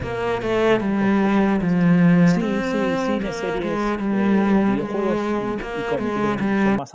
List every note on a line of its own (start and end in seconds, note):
0.01 0.41 A#3
0.41 0.80 A3
0.80 1.60 G3
1.61 2.40 F3
2.40 3.20 C4
3.22 3.62 A#3
3.62 3.98 G#3
3.98 4.77 G3
4.77 5.57 G#3
5.61 5.98 A#3
5.98 6.38 G#3
6.40 6.79 G3